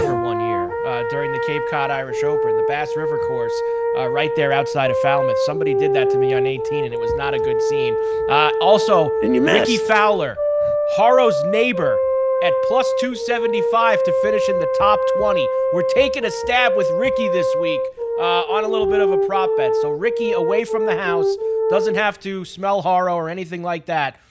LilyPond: \new Staff \with { instrumentName = "horn" } { \time 4/4 \tempo 4 = 87 f'4 ais'2 a'4 | ais'2. c''4 | g'4. a'8 ais'8 a'4.~ | a'2. d''4~ |
d''4 c''2 ais'4 | c''2.~ c''8 ais'8 | c''2 ais'8. a'16 g'4 | a'4 ais'4 a'8 g'8 a'4 | }